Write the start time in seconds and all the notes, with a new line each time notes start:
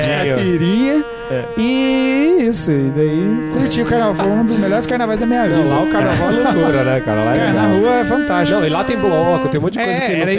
0.00 A#3
2.55 D#3
5.19 D#4
6.06 D4
6.97 D#4
7.82 D4
8.67 C4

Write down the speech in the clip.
de caipirinha. É. E isso, e daí curti o carnaval. Foi um dos melhores carnavais da minha vida. Não, lá o carnaval é loucura, né, cara? Lá é Cara, na rua é fantástico. Não, e lá tem bloco, tem um monte de coisa É, que não era tem